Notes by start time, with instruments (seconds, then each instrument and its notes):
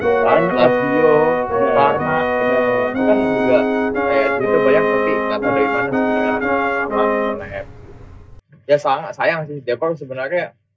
0.00 tuba A#3, trombone F#4, horn C#5, trumpet F#5
0.27 trumpet E5
0.49 tuba B3, horn B4, trumpet D#5
1.48 tuba A#3, horn C#5, trumpet C#5
1.94 tuba B3, horn B4, trumpet D#5
2.93 tuba C4, trombone D#4, horn G#4, trumpet F#5
3.93 trombone C#4, tuba C#4, trumpet F5
4.40 tuba G#3, trombone C4, trumpet D#5
5.41 trombone C#4, tuba C#4, trumpet F5
5.90 tuba C4, trombone D#4, trumpet F#5
6.40 tuba C#4, trombone C#4, trumpet F5
6.88 tuba G#3, trombone C4, trumpet D#5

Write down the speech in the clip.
Banyak. Lazio, bener Parma. bener itu kan juga kayak duitnya banyak tapi nggak tahu dari mana sebenarnya lama-lama kolaps gitu. Ya sayang, sayang sih Depor sebenarnya